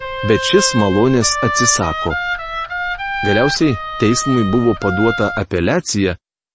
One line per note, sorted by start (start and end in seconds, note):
0.00 1.20 C5
1.21 1.80 D5
1.80 2.09 D#5
2.09 2.38 F5
2.38 2.68 E5
2.69 2.98 F5
2.98 3.58 G5
3.61 4.80 D#5
4.80 5.40 F5